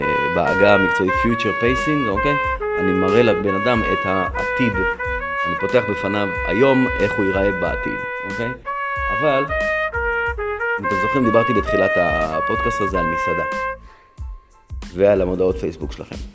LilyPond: \new Staff \with { instrumentName = "trumpet" } { \time 4/4 \tempo 4 = 139 b'4 ais'4. c''8 cis''4~ | cis''4 c''4 gis'2 | cis''2 b'4 ais'8 b'8 | cis''4 b'2.~ |
b'1 | cis''2 dis''4 ais'4 | gis'8 ais'8 c''4 cis''4 dis''4~ | dis''8 cis''4. c''2 | }